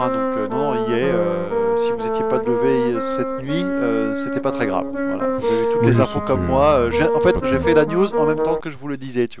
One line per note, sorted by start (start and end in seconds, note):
0.00 0.49 C4
0.49 0.98 A3
1.00 1.49 F3
1.49 1.97 A#3
1.97 2.44 A3
2.44 2.93 A#3
2.93 3.42 C4
3.46 4.43 C#4
4.43 4.92 C#3
4.92 5.17 C#4
5.18 5.41 C4
5.41 5.90 A#3
5.92 6.90 G#3
6.90 7.39 A#3
7.40 7.61 C4
7.61 7.86 A#3
7.86 8.10 G#3
8.10 8.35 A#3
8.35 8.59 D#3